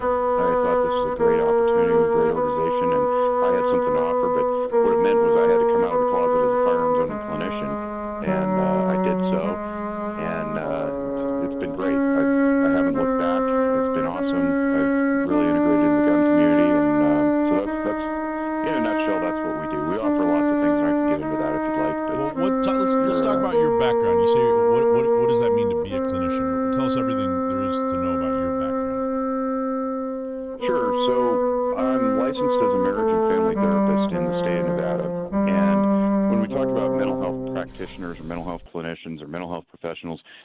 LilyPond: \new Staff \with { instrumentName = "bassoon" } { \time 4/4 \tempo 4 = 51 b4 ais4 b2 | ais4 b4 gis4 fis4 | gis4 cis4 cis'4 c'4 | cis'4 d'2 dis'4~ |
dis'4 d'4 dis'4 c'4 | ais2 c'2~ | c'2 b4 c'8 b8 | a8 g8 f4 g4 c4 | }